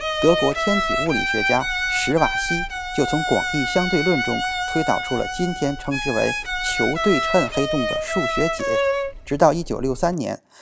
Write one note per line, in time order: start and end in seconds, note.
0.00 0.53 D#5
0.55 1.08 E5
1.09 1.60 G5
1.60 2.13 F#5
2.16 2.69 G5
2.69 5.90 F#5
5.90 6.44 G#5
6.45 6.95 F#5
6.95 7.49 E5
7.51 8.05 D#5
8.07 8.59 E5
8.59 9.12 C#5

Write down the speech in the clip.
德国天体物理学家史瓦西就从广义相对论中推导出了今天称之为球对称黑洞的数学解。直到一九六三年，